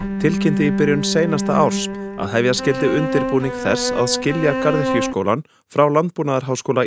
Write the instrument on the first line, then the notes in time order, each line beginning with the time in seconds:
cello
0.00 G3
2.57 C4
3.41 B3
4.27 C4